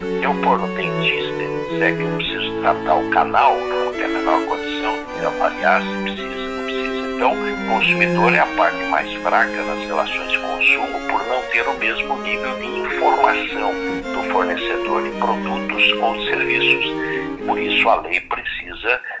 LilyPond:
<<
  \new Staff \with { instrumentName = "violin" } { \time 4/4 \tempo 4 = 107 a'8 b'8 cis''4 b'2 | a'2 d''4 e''4 | fis''4 g''2 e''4~ | e''4 f''4 gis''4 g''4 |
gis''2. f''4~ | f''8 fis''8 dis''2 f''4 | fis''4 f''8 dis''8 cis''4 dis''8 cis''8 | c''4 ais'2 gis'4 | }
  \new Staff \with { instrumentName = "violin" } { \time 4/4 fis'8 gis'8 a'2 gis'4 | e'2 b'4 a'4~ | a'4 b'2 g'4~ | g'4 gis'8 ais'8 c''4 cis''4 |
c''2 dis''4 cis''4~ | cis''2 c''8 ais'8 gis'4 | ais'4 c''4 ais'2 | gis'2 g'4 dis'4 | }
  \new Staff \with { instrumentName = "viola" } { \time 4/4 cis'4 fis'2 e'8 d'8 | cis'2 fis'4 e'4 | d'2. c'4~ | c'2 f'4 dis'8 cis'8 |
dis'2 gis'2 | ais'4 gis'4. fis'8 f'8 dis'8 | cis'4 c'4 f'4 dis'4~ | dis'4 f'4 dis'8 cis'8 c'4 | }
  \new Staff \with { instrumentName = "cello" } { \time 4/4 fis4. e8 d4 e4 | a,2 b4 cis'4 | d'4 b4 g4 c'4~ | c'4 gis8 g8 f4 ais4 |
gis2 c'4 cis'4 | ais4 gis2 cis'8 c'8 | ais4 a4 ais8 gis8 g4 | gis4 cis4 dis4 gis,4 | }
>>